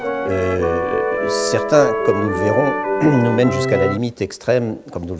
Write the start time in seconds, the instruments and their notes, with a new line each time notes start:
0.00 tuba A#3, trombone C#4, horn C#5, trumpet F#5
0.30 trumpet E5
0.56 tuba B3, trombone F#4, horn B4, trumpet D5
0.90 tuba A3
1.15 tuba G#3, trombone E4
1.71 tuba A3, horn A4, trumpet C#5
1.99 tuba G3
2.27 tuba F#3, trombone D4, trumpet D5
2.83 tuba G3, horn G4, trumpet B4
3.41 tuba C3, trombone C4, trumpet E5
3.69 trombone B3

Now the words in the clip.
Euh, certains, comme nous le verrons, nous mènent jusqu'à la limite extrême, comme nous le